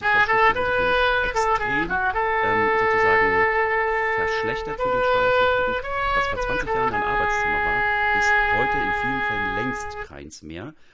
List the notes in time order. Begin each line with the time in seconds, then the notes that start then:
0.01 G#4
0.27 A4
0.55 B4
1.34 A4
1.59 G#4
1.88 F#4
2.13 A4
4.78 B4
5.83 C#5
6.36 B4
6.66 A4
6.91 G#4